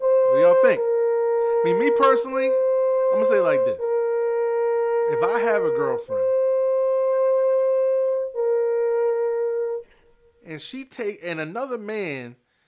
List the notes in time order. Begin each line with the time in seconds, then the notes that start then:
0.00 C5
0.75 A#4
2.28 C5
3.79 A#4
6.08 C5
8.34 A#4